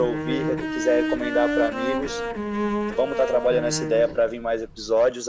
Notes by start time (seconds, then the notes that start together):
0.00 D#3
0.60 D#4
1.19 D4
1.72 C4
2.05 A#3
2.35 G#3
2.93 A#3
3.50 D#3